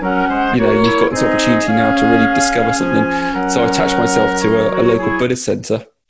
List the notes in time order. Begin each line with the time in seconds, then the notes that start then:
0.00 F#3 C#4 A#4 F#5
0.28 G#3 C5
0.56 A#3 F#4 C#5
0.83 E4
1.10 C4 D#4 G#4 D#5
1.64 C#4 F5
2.77 F3 G#5
3.33 F#3 A#4 F#5
4.40 C#5
4.70 F#4
4.97 E4 G#4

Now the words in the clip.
You know, you've got this opportunity now to really discover something. So I attached myself to a, a local Buddhist center,